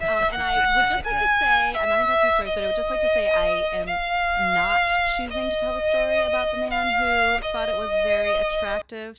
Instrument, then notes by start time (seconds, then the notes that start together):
violin
0.00 E5
0.31 F#5
1.04 G#5
1.74 E5
2.45 D#5
3.86 F5
5.30 D#5
6.70 F5
7.41 D#5